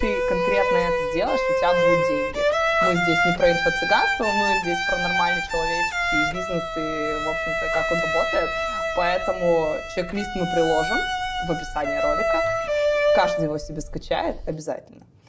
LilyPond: \new Staff \with { instrumentName = "violin" } { \time 4/4 \tempo 4 = 142 b'2. c''4~ | c''4. d''8 e''4 f''4 | g''2 a''4 g''4~ | g''4 a''4 f''4 e''4~ |
e''1~ | e''1 | fis''1 | e''2 d''2 | }